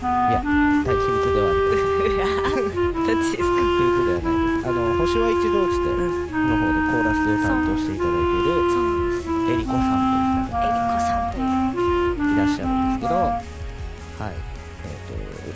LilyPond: \new Staff \with { instrumentName = "clarinet" } { \time 4/4 \tempo 4 = 143 b4 d'4 g'2~ | g'2~ g'8 f'8 e'4 | f'2 e'4 f'4~ | f'2. dis'4~ |
dis'2. f'4~ | f'2 e'4 c'4~ | c'4 ais2 c'4 | f'4 d'4 c'4 ais4 | }